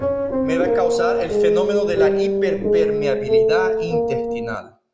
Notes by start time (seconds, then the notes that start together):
0.00 C#4
0.31 C4
0.66 A#3
1.28 G#3
1.94 G3
2.63 G#3
3.27 A3
3.90 A#3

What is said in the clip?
me va a causar el fenómeno de la hiperpermeabilidad intestinal.